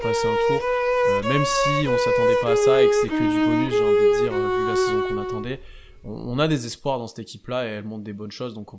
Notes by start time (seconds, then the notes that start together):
0.00 A#4
0.60 B4
1.22 C#5
1.85 B4
2.45 G#4
3.09 D#4
3.69 G#4
4.30 F#4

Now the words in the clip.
passer un tour, euh, même si on s'attendait pas à ça et que c'est que du bonus, j'ai envie de dire, euh, vu la saison qu'on attendait, on, a des espoirs dans cette équipe-là et elle montre des bonnes choses, donc on